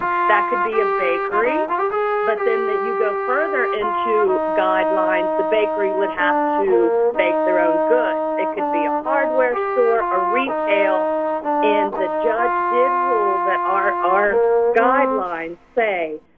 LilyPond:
\new Staff \with { instrumentName = "trombone" } { \time 4/4 \tempo 4 = 126 f'4. g'4~ g'16 f'16 dis'8 f'16 g'16 | gis'4 g'2. | f'4 dis'2.~ | dis'4 d'4 ais4 dis'4~ |
dis'2 d'4 dis'4 | g'4 f'4 dis'2 | d'4 dis'4 f'2~ | f'2 ais4 c'4 | }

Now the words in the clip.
That could be a bakery, but then that you go further into guidelines, the bakery would have to bake their own goods. It could be a hardware store, a retail, And the judge did rule that our, our guidelines say